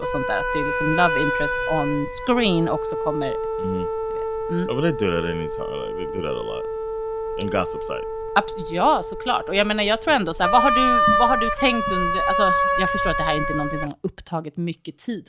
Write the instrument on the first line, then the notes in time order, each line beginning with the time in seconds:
oboe
0.00 B4
2.31 A4
10.42 D5
11.56 C#5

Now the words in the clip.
och sånt där. Att det är liksom love interest on screen också kommer, Mhm. du vet. Mm. Oh, but they do that anytime. Like, they do that a lot in gossip sites. Abs- Ja, såklart. Och jag menar, jag tror ändå så här, vad har du, vad har du tänkt under, alltså jag förstår att det här inte är någonting som har upptagit mycket tid